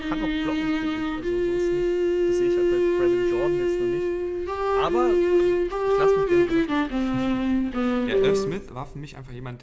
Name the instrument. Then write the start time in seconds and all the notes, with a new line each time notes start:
viola
0.00 D#4
1.22 F4
4.47 G4
4.88 F4
5.70 G4
6.27 F4
6.49 E4
6.68 D4
6.90 C4
7.73 B3
8.10 G3